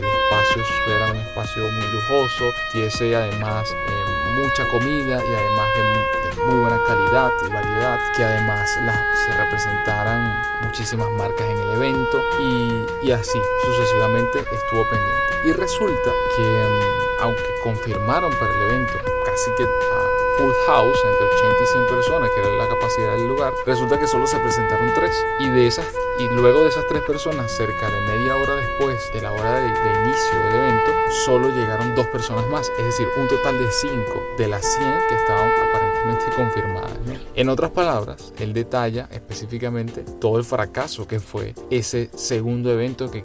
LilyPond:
\new Staff \with { instrumentName = "oboe" } { \time 4/4 \tempo 4 = 52 c''8 cis''8 dis''2 cis''4~ | cis''8 c''4 ais'4 gis'4.~ | gis'4. ais'2 b'8~ | b'8 cis''4 b'2 cis''8~ |
cis''8 b'2.~ b'8~ | b'8 a'2 b'4 cis''8~ | cis''4. a'2~ a'8 | b'2 a'2 | }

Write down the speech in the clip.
el espacio fuera un espacio muy lujoso, tuviese además eh, mucha comida y además de, de, muy buena calidad y variedad, que además se representaran muchísimas marcas en el evento y, y así sucesivamente estuvo pendiente. Y resulta que um, aunque confirmaron para el evento casi que a full house, entre 80 y 100 personas, que era la capacidad del lugar, resulta que solo se presentaron tres. Y de esas, y luego de esas tres personas, cerca de media hora después de la hora de, inicio del evento, solo llegaron dos personas más. Es decir, un total de cinco de las 100 que estaban aparentemente confirmadas. ¿no? En otras palabras, él detalla específicamente todo el fracaso que fue ese segundo evento que